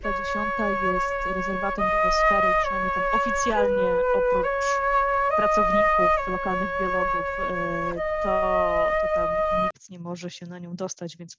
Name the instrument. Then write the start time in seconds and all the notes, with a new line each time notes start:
flute
0.03 C#5
1.77 D#5
2.64 C#5
3.55 B4
4.43 C#5
5.30 D#5
6.16 C#5
7.95 D#5